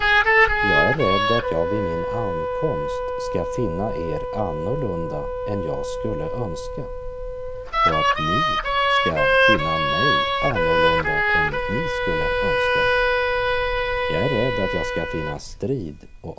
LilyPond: \new Staff \with { instrumentName = "oboe" } { \time 4/4 \tempo 4 = 125 gis'8 a'8 gis'4 cis''4 b'4~ | b'1~ | b'1~ | b'1 |
e''8 cis''8 dis''4 cis''4 c''4 | cis''2 b'4 gis'4 | b'1~ | b'1 | }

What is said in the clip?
Jag är rädd att jag vid min ankomst ska finna er annorlunda än jag skulle önska och att ni ska finna mig annorlunda än ni skulle önska. Jag är rädd att jag ska finna strid och